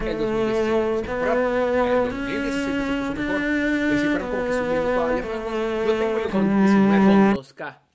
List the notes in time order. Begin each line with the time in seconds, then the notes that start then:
0.00 A3
1.07 B3
2.11 C#4
3.16 D4
4.20 B3
5.22 A3
6.32 G3